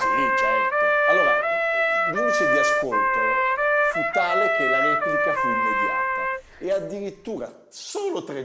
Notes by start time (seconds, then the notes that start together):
0.00 C5
0.70 D5
1.42 E5
2.14 D5
2.91 C5
3.56 D5
3.94 E5
4.13 F5
4.29 E5
5.00 D5
5.35 C5